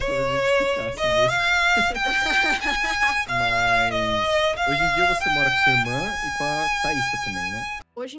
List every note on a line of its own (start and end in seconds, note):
0.00 0.96 C#5
0.97 1.29 D#5
1.29 1.94 F5
1.94 2.59 G5
2.61 3.26 G#5
3.28 3.90 F5
3.90 4.56 D#5
4.56 5.20 F5
5.20 5.84 G5
5.84 7.80 G#5